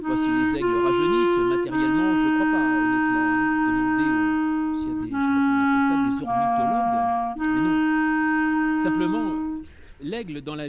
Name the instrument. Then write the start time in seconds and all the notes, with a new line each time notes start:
clarinet
0.00 D#4
0.58 F4
1.68 D#4
5.08 C#4
6.23 A#3
7.35 D#4